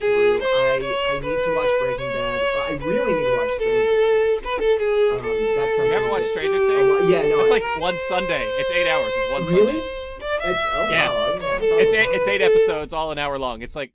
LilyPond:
\new Staff \with { instrumentName = "violin" } { \time 4/4 \tempo 4 = 150 gis'4 c''4 cis''4 b'4~ | b'4 cis''2 b'4~ | b'4 a'2 b'8 a'8 | gis'4 a'2. |
g'2 a'4 ais'8 c''8~ | c''1~ | c''4. d''8 e''4. d''8~ | d''8 cis''8 a'4 b'4 a'4 | }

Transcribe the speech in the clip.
through. I I need to watch Breaking Bad. I really need to watch Stranger Things. Um, that's something you haven't watched Stranger Things? lot- yeah, no, It's like one Sunday. It's eight hours. It's one Sunday. really. It's oh Yeah. wow. Yeah, I thought it It's was eight, it's eight episodes, all an hour long. It's like